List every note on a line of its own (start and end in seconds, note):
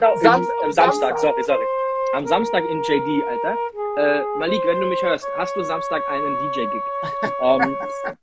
0.00 0.74 A#4
0.74 1.10 G#4
1.10 1.47 A#4
1.47 2.21 C5
2.23 3.71 A#4
3.72 4.44 G#4
4.44 5.18 C5
5.19 8.13 C#5